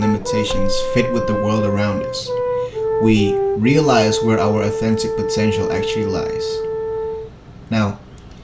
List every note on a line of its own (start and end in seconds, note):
0.00 0.21 A4
0.24 0.47 B4
0.47 2.26 C5
2.26 2.71 B4
2.73 3.16 A4
3.16 3.61 G4
3.62 7.32 A4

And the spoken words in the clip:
limitations fit with the world around us. We realize where our authentic potential actually lies. Now,